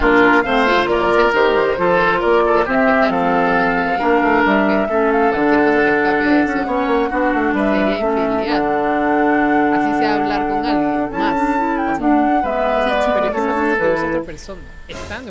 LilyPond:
<<
  \new Staff \with { instrumentName = "flute" } { \time 4/4 \tempo 4 = 135 ais'4 f''4 d''4 c''4~ | c''4 d''4 e''4 f''4~ | f''2 e''4. f''8 | fis''1~ |
fis''4 e''2 fis''4~ | fis''1~ | fis''4 a''4. g''8 fis''4 | e''4 d''4 cis''4 b'4 | }
  \new Staff \with { instrumentName = "oboe" } { \time 4/4 f'4 c''4 ais'2 | a'4 ais'8 a'8 g'4 a'4~ | a'4 ais'2 a'4~ | a'2. cis''4 |
fis'4 b'4 a'2~ | a'1~ | a'1 | b'2 a'2 | }
  \new Staff \with { instrumentName = "clarinet" } { \time 4/4 d'4 c'8 f'4. g'4 | f'2 c'2~ | c'4 d'2 cis'4 | d'2. cis'4 |
d'2 cis'4 d'4~ | d'1~ | d'4 e'8 d'8 e'4 d'4 | b2 cis'8 d'8 e'4 | }
  \new Staff \with { instrumentName = "bassoon" } { \time 4/4 ais4 a4 ais4 dis4 | f4 ais4 c'4 f4~ | f4 ais8 a8 g4 a4 | d2 d'8 cis'8 b8 ais8 |
b8 a8 g4 a4 d4~ | d1 | d'4 cis'2 d'4 | gis2 a4 e4 | }
>>